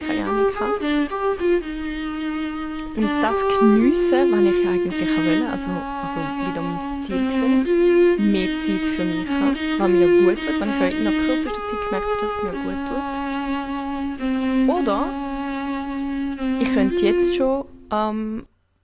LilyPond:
\new Staff \with { instrumentName = "viola" } { \time 4/4 \tempo 4 = 110 dis'8 g'8 gis'8 d'8 g'8 f'8 dis'4~ | dis'4. d'8 g'4 f'4~ | f'4 dis'4 cis'2~ | cis'4 c'4 f'4 dis'4~ |
dis'4 cis'8 dis'8 f'4 dis'8 cis'8 | dis'4 gis'2 cis'4~ | cis'2 c'4 cis'4~ | cis'2 c'4 f'4 | }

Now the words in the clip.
keine Ahnung habe. Und das geniessen, was ich eigentlich wollte, also, also wieder mein Ziel gesehen, mehr Zeit für mich haben, was mir gut tut, wenn ich in der kürzesten Zeit gemerkt habe, dass es mir gut tut. Oder ich könnte jetzt schon ähm,